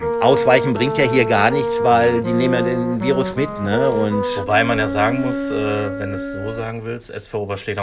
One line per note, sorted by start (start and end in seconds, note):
0.00 0.73 A#3
0.73 1.47 A3
1.48 2.23 A#3
2.23 2.97 F3
2.99 3.34 F#3
3.34 3.70 G#3
3.70 4.07 A#3
4.09 4.46 B3
4.46 6.65 C#4